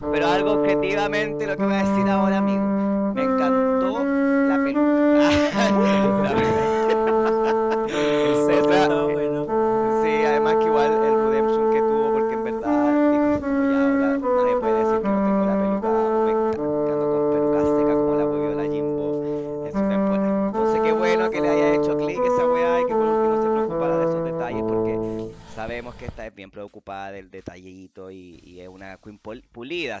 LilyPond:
\new Staff \with { instrumentName = "bassoon" } { \time 4/4 \tempo 4 = 76 d2 g2 | c'4 cis'4 d'4 g4 | a2 d2 | a1 |
d'4 cis'4 b8 a8 g4 | a4 d2.~ | d4 g4 a4 d4 | b4 a4 e4 a,4 | }